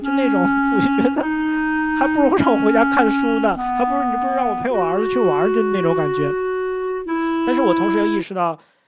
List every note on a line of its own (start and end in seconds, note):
0.00 1.18 C#4
1.19 2.35 D#4
2.35 3.53 C#4
3.54 4.70 B3
4.70 7.05 F#4
7.05 8.22 E4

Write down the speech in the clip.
就那种， 我就觉得还不如让我回家看书呢，还不如你不如让我陪我儿子去玩，就那种感觉。但是我同时要意识到，